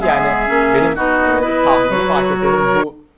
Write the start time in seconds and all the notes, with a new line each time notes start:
0.00 G#3 B3 G#4 E5
0.45 A#3 C#4
0.95 B3 D#4 F#4 D#5
1.41 E4 B4
1.89 F#3 F#4 C#5
2.41 A#4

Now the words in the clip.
Yani benim e, tahminim AKP'nin bu